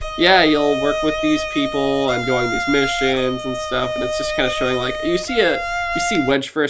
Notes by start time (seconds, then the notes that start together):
0.00 D#5
2.08 F5
3.16 D#5
5.27 F5